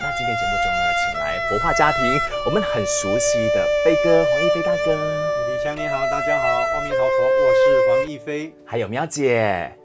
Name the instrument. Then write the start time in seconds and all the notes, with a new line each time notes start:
violin
0.00 F5
1.14 E5
2.30 D5
5.77 E5
6.90 C5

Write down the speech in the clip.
那今天节目中呢，请来佛化家庭，我们很熟悉的飞哥黄义飞大哥。李强你好，大家好，阿弥陀佛，我是黄义飞，还有喵姐。